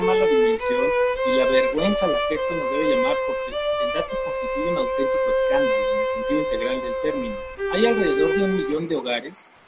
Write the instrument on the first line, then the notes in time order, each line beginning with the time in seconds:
violin
0.00 A4
0.59 B4
1.16 C5
1.77 D5
2.34 C5
3.51 D5
4.08 C5
7.56 G4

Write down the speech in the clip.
más la dimensión, y la vergüenza a la que esto nos debe llamar porque el dato constituye un auténtico escándalo en el sentido integral del término. Hay alrededor de un millón de hogares